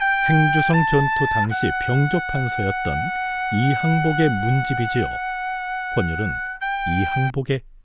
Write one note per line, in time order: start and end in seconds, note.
0.00 0.73 G5
0.73 1.46 A5
1.50 6.61 F#5
6.61 7.30 G5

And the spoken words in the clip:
행주성 전투 당시 병조판서였던 이항복의 문집이지요. 권율은 이항복의